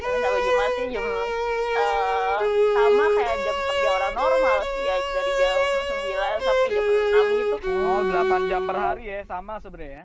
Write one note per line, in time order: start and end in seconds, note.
0.00 0.90 B4
0.94 2.37 A#4
2.37 3.26 G#4
3.26 4.15 C#5
4.18 4.60 C5
4.60 6.39 C#5
6.39 6.69 C5
6.69 7.58 G#4
7.62 8.97 F#4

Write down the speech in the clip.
Senin sampai Jumat sih jam uh, sama kayak jam kerja orang normal sih ya dari jam 9 sampai jam 6 gitu. Oh, 8 jam per hari ya, sama sebenarnya.